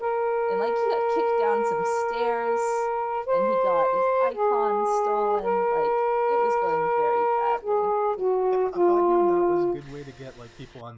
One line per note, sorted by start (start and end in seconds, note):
0.00 3.25 A#4
3.25 4.32 C5
4.32 5.41 G#4
5.41 7.60 A#4
7.61 8.16 G#4
8.16 8.70 F#4
8.71 9.80 F4